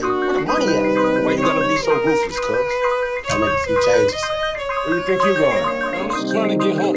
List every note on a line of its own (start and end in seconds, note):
0.00 0.46 F#4
0.46 1.37 B4
1.37 1.83 C#5
1.83 2.28 A#4
2.30 3.21 B4
3.24 3.66 C#5
3.66 4.12 B4
4.12 4.57 D#5
4.57 6.15 C#5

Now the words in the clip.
Where the money at? Why you gotta be so ruthless, cuz? I'll make a few changes. Where you think you going? I'm just trying to get home.